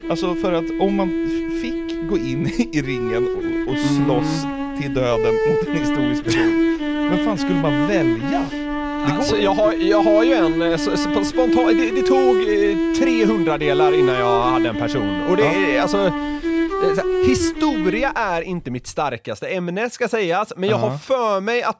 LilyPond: \new Staff \with { instrumentName = "viola" } { \time 4/4 \tempo 4 = 106 e'1~ | e'4 fis'4 e'8 d'8 cis'4~ | cis'4 a'4 d'4 e'4 | d'4 cis'8 d'8 e'8 cis'8 d'4~ |
d'4 e'2 d'4 | e'4 fis'4 e'2 | fis'4 g'8 e'8 d'2~ | d'4 e'8 g'8 fis'8. e'16 dis'4 | }